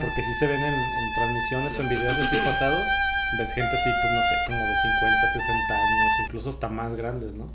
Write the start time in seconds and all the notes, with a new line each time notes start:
0.00 A5
1.81 G5
3.58 F5
4.50 G5
5.38 A5